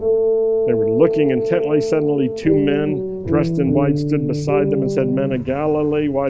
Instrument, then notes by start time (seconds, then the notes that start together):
tuba
0.00 A3
2.45 G3
2.85 F#3
3.25 E3
3.66 D3
4.47 G3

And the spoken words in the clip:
they were looking intently. Suddenly, two men dressed in white stood beside them and said, Men of Galilee, why